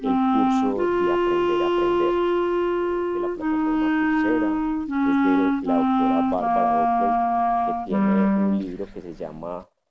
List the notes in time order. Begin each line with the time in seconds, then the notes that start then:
0.00 C4
0.75 F4
3.38 D#4
4.87 C#4
5.62 C4
6.38 A#3
7.87 G3